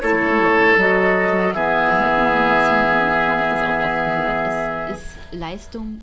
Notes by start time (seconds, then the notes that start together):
0.00 A3 E4 A4 C#5
0.76 F#3 F#4 D#5
1.52 E3 B3 G#4 E5